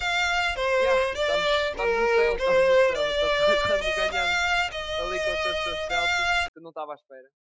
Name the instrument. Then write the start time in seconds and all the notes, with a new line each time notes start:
violin
0.00 F5
0.56 C5
1.14 D5
1.77 A#4
2.39 C5
2.94 D5
3.81 D#5
4.11 F5
4.71 D#5
5.89 F5